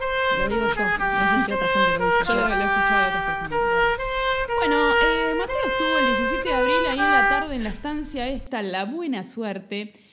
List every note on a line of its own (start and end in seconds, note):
0.00 0.50 C5
0.50 0.74 A#4
0.75 0.99 G#4
0.99 1.48 G4
1.50 1.99 C5
1.99 2.24 A#4
2.26 2.49 F4
2.49 3.48 G4
3.50 3.98 A#4
3.98 4.47 C5
4.48 5.47 A#4
5.48 6.45 C5
6.45 6.94 B4
6.97 7.47 G4